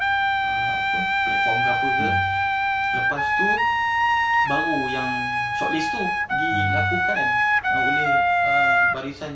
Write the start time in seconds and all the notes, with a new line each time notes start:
0.00 G5
3.16 G#5
3.57 A#5
4.47 G#5
6.28 F#5
7.15 G#5
7.63 F#5
8.05 F5